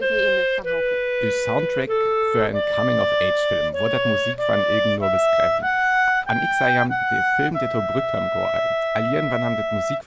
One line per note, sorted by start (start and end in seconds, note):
0.01 0.63 C5
0.63 1.87 B4
1.87 2.49 A4
2.52 3.73 D5
3.73 4.36 C#5
4.37 4.99 D5
5.00 5.61 E5
5.61 6.24 F#5
6.25 6.87 G5
6.88 7.51 F#5
7.53 10.01 E5